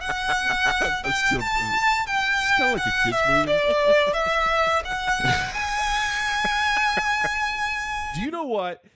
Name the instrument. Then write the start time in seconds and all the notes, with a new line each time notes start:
violin
0.00 F#5
1.03 G5
1.40 A5
2.06 G5
2.77 F#5
3.12 E5
3.46 D5
4.13 E5
4.84 F#5
5.53 G#5